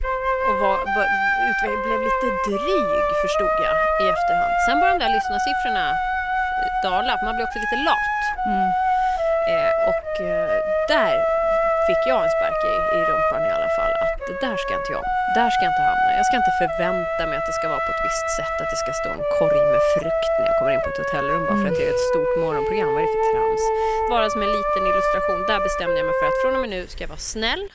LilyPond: \new Staff \with { instrumentName = "flute" } { \time 4/4 \tempo 4 = 72 c''4 g''4 c''4 d''4 | dis''4 f''4 g''16 fis''4.~ fis''16~ | fis''4 gis''4 fis''4 e''4 | dis''4 e''2 dis''4 |
e''4 cis''4 fis''2 | e''2. d''4 | e''4 cis''4 b'4 a'4~ | a'4 d''2 c''4 | }